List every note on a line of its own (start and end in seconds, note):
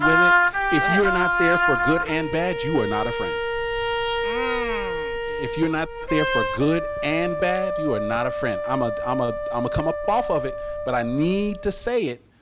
0.00 0.50 F4
0.53 1.02 G4
1.02 2.06 F4
2.06 6.07 A#4
6.08 6.59 C5
6.59 11.88 D5